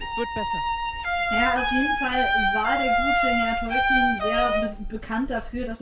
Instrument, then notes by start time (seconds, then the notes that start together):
violin
0.00 A#5
1.04 F5
1.56 G#5
2.11 G5
2.64 F5
3.68 G5
4.19 D#5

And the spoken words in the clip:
es wird besser. Ja, auf jeden Fall war der gute Herr Tolkien sehr be bekannt dafür, dass